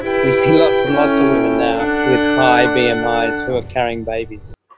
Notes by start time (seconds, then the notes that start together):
0.00 E4 G4 B4 G5
0.87 C#4 E4
0.93 A4
1.75 D4 F#5